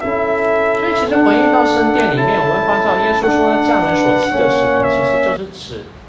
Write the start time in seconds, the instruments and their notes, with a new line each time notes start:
0.00 tuba C#4, trombone E4, horn A4, trumpet E5
1.10 tuba D4, trombone D4, trumpet F#5
2.15 tuba C#4, trombone E4, trumpet A5
3.23 tuba D4, trombone D4, trumpet F#5
3.78 horn B4
4.29 tuba A#3, trombone C#4, horn C#5
4.83 trumpet E5